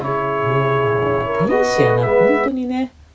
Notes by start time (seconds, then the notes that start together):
0.00 C#3 E4 G#4 C#5
1.02 C#4
1.25 A#4
1.48 B3 F#4 B4 D#5
1.75 A3
1.99 G#3 B3 E5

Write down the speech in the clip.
いやー天使やな。本当にね。